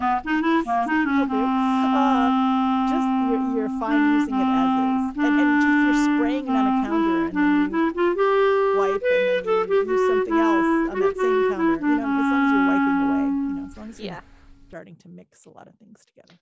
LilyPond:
\new Staff \with { instrumentName = "clarinet" } { \time 4/4 \tempo 4 = 140 b8 dis'8 e'8 ais8 dis'8 cis'8 c'4~ | c'1~ | c'4 d'4 c'2 | d'2. c'4 |
e'4 d'4 e'8 f'8 g'4~ | g'4 b'4 a'8 g'8 fis'4 | e'4. fis'16 g'16 fis'4 e'8 d'8 | cis'1 | }